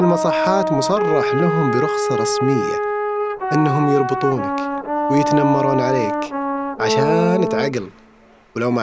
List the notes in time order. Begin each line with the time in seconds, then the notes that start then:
0.00 D#4
0.95 G#4
3.40 F#4
4.35 C#4
4.85 D4
6.29 C#4
6.77 A3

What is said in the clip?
المصحات مصرح لهم برخصة رسمية إنهم يربطونك ويتنمرون عليك عشان تعقل. ولو ما